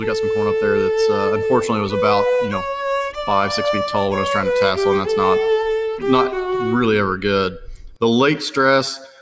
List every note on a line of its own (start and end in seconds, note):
0.00 1.89 A4
1.89 2.50 B4
2.50 3.13 C#5
3.13 4.08 D5
4.11 4.42 C#5
4.42 4.74 B4
4.75 5.04 G4
5.04 5.99 A4
6.00 6.32 G4
6.32 6.95 F#4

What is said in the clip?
We got some corn up there that's uh, unfortunately was about you know five, six feet tall when I was trying to tassel, and that's not not really ever good. The late stress,